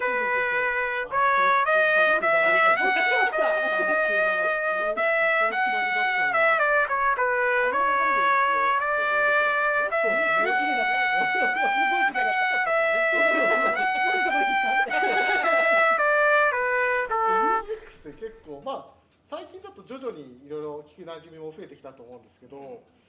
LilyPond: \new Staff \with { instrumentName = "trumpet" } { \time 4/4 \tempo 4 = 109 b'2 cis''4 dis''4 | e''4 fis''4 dis''2~ | dis''4 e''4 fis''4. e''8 | d''8 cis''8 b'4 cis''2 |
d''2 e''4 fis''4~ | fis''4 g''4 fis''4 e''4~ | e''4 fis''4 g''4 fis''4 | e''4 d''4 b'4 a'4 | }